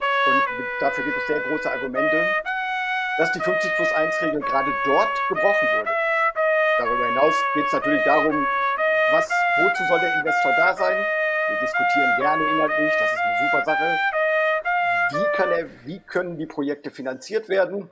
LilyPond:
\new Staff \with { instrumentName = "trumpet" } { \time 4/4 \tempo 4 = 123 cis''4 b'2. | dis''4 fis''2 dis''4~ | dis''4 cis''2 dis''4 | e''4 dis''4 cis''2 |
dis''4 cis''4 dis''4 f''4 | fis''4 f''4 dis''2 | f''4 cis''4 dis''4 f''4 | g''4 dis''4 f''4 d''4 | }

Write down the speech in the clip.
und dafür gibt es sehr große Argumente, dass die 50 plus 1 Regel gerade dort gebrochen wurde. Darüber hinaus geht es natürlich darum, was, wozu soll der Investor da sein? Wir diskutieren gerne inhaltlich, das ist eine super Sache. Wie, kann er, wie können die Projekte finanziert werden?